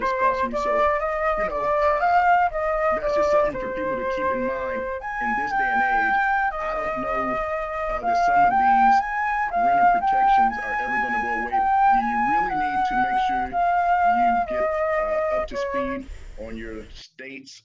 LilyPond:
\new Staff \with { instrumentName = "flute" } { \time 4/4 \tempo 4 = 120 c''4 d''4 dis''4 d''4 | f''4 dis''4 d''4 c''4~ | c''2 gis''4 g''4~ | g''4 dis''2. |
f''4 g''4 gis''4 f''4 | g''4 gis''2 g''4 | gis''4 fis''2 f''4~ | f''4 dis''2 cis''4 | }